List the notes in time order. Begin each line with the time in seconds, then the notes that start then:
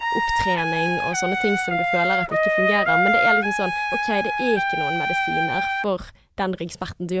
0.00 A#5
0.56 G#5
1.13 F#5
1.70 F5
2.30 D#5
2.85 F5
3.42 G#5
4.56 G5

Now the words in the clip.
opptrening og sånne ting som du føler at ikke fungerer. Men det er liksom sånn OK, det er ikke noen medisiner for den ryggsmerten du